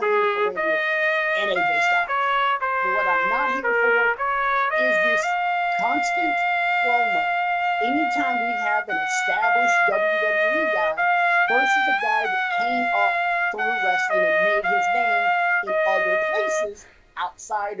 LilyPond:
\new Staff \with { instrumentName = "trumpet" } { \time 4/4 \tempo 4 = 115 gis'4 dis''2 f''4 | cis''4 c''2 ais'4 | cis''4 dis''4 f''2~ | f''1~ |
f''4 fis''4 f''4 dis''4~ | dis''4 f''4 g''4 gis''8 fis''8 | f''2 fis''4 dis''4 | f''2 dis''2 | }